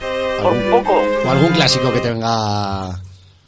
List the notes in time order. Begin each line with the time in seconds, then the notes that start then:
0.00 C4 G4 C5 D#5
0.41 G3 B4 D5
0.63 F4
0.83 G#3 D#4 C5
1.14 G4
1.23 F3 G#4 F5
1.48 B4
1.65 C4 G4 C5 D#5